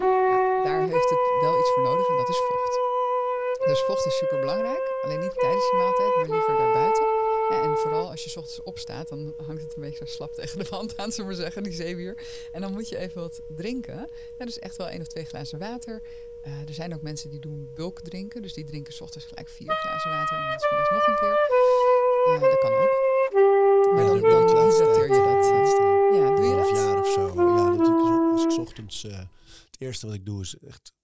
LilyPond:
\new Staff \with { instrumentName = "saxophone" } { \time 4/4 \tempo 4 = 67 fis'4 b'2. | c''2 b'4 a'4~ | a'4 ais'2.~ | ais'1~ |
ais'1~ | ais'2 dis''4 d''4 | b'4 c''4 g'4 a'4 | g'2~ g'8 f'8 e'4 | }